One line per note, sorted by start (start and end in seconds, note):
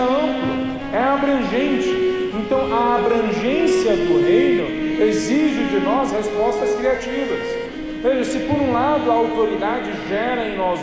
0.02 0.78 C4
0.78 1.53 C#4
1.53 2.30 F#4
2.31 3.47 G#4
3.48 3.86 F#4
3.86 4.63 F4
4.63 5.38 D#4
5.38 6.15 C#4
6.17 6.94 G#4
6.94 7.70 A#4
7.70 10.76 D#4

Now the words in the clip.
amplo, é abrangente. Então a abrangência do reino exige de nós respostas criativas. Veja, se por um lado a autoridade gera em nós